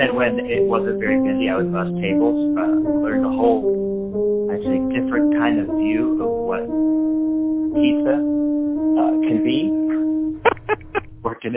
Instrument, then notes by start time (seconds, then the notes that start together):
tuba
0.00 B3
0.53 G3
1.06 C4
1.56 F3
2.07 D4
2.57 D#4
2.84 D4
3.10 C4
3.61 G3
4.12 G#3
4.64 C4
5.13 D4
5.67 D#4
6.20 A#3
6.68 D#4
7.73 D4
8.75 D#4